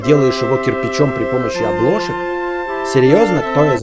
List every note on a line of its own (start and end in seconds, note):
0.00 1.52 C4
0.00 1.53 G4
0.00 3.04 C5
0.00 1.53 E5
1.53 2.27 F3
1.53 2.65 F4
1.53 3.79 A5
2.27 2.65 F4
2.65 3.04 E4
2.65 3.03 G4
3.04 3.42 D4
3.04 3.79 A4
3.04 3.41 F5
3.41 3.79 C4
3.41 3.79 E5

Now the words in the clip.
делаешь его кирпичом при помощи обложек, серьезно, кто из